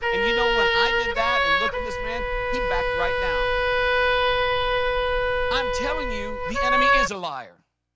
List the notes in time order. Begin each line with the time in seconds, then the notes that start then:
0.02 A#4
1.15 C#5
1.72 B4
6.54 C#5